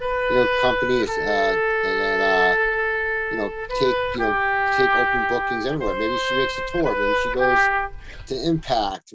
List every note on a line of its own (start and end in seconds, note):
0.00 1.05 B4
1.06 3.69 A4
3.69 4.18 B4
4.18 5.76 G4
5.80 6.83 C5
6.83 7.36 B4
7.38 7.91 G4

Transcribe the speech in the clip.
you know, company, uh, and then, uh, you know, take, you know, take open bookings everywhere. Maybe she makes a tour. Maybe she goes to Impact.